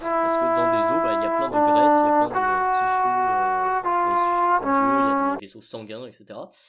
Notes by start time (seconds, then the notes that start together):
0.00 E4
1.51 D4
2.34 F#4
3.84 F4
4.62 C#4